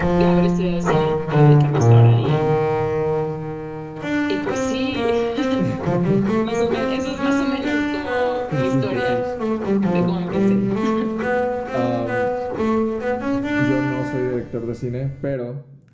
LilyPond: \new Staff \with { instrumentName = "double bass" } { \time 4/4 \tempo 4 = 134 f2 dis4 d4 | ais,4 dis2.~ | dis4 d'4 c'4 ais4 | c'4 f8 g8 a8 ais8 c'4 |
cis'4 d'4 b4 c'4 | b4 a8 g8 f4 g4 | a4 b4 c'4 b4 | a4 b8 cis'8 d'2 | }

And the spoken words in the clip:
de haber estudiado cine, pero dedicarme a esto ahora y. Y pues sí, más o menos, eso es más o menos como mi historia de cómo empecé. yo no soy director de cine, pero